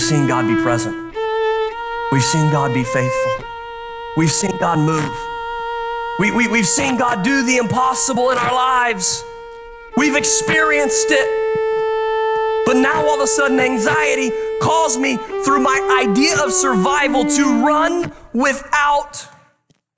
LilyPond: \new Staff \with { instrumentName = "violin" } { \time 4/4 \tempo 4 = 106 e'2 a'4 ais'4~ | ais'4 c''4 ais'2~ | ais'1~ | ais'1~ |
ais'4. a'2~ a'8~ | a'1~ | a'2. g'4~ | g'4 fis'4 d'2 | }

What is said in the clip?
seen God be present. We've seen God be faithful. We've seen God move. We, we, we've seen God do the impossible in our lives. We've experienced it. But now all of a sudden, anxiety calls me through my idea of survival to run without